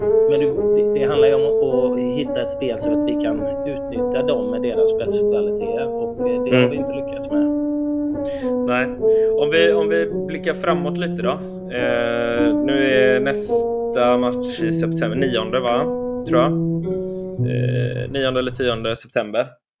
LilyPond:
\new Staff \with { instrumentName = "tuba" } { \time 4/4 \tempo 4 = 107 a4 gis4 a4 b4 | cis'4 d'4 cis'4 b4~ | b8 a8 gis4 ais4 b4 | cis'4 d'4. cis'8 b4 |
a4 gis4 fis4 f4 | fis4 cis'4 d'4 gis4 | ais4 b4 e4 fis4 | b4 e4 fis4 b,4 | }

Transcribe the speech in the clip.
Men det, det, handlar ju om att hitta ett spel så att vi kan utnyttja dem med deras spetskvaliteter. Och eh, det mm. har vi inte lyckats med. Nej. Om vi, om vi blickar framåt lite då. Eh, nu är nästa match i september, nionde va? Tror jag 9 eller 10 september.